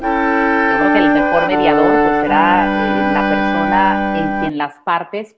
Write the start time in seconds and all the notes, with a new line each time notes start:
0.00 C#4 E4 A4 G5
0.76 D4
1.16 B4
1.49 D3 A4 F#5
2.24 G3 B4 G5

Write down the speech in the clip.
yo creo que el mejor mediador pues será eh, la persona en quien las partes